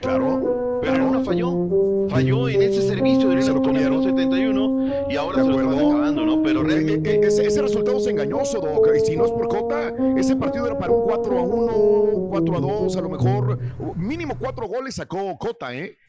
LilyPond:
\new Staff \with { instrumentName = "tuba" } { \time 4/4 \tempo 4 = 141 c'4 b4 c'4 f4 | g4 c4 g4 c'4~ | c'2.~ c'8 cis'8~ | cis'8 c'4 d'4 dis'4 dis8~ |
dis8 gis2. cis'8~ | cis'8 a4 ais2 c'8~ | c'8 cis'4 ais4 b8 ais8 gis8~ | gis8 fis8 e8 cis8 fis4 b,4 | }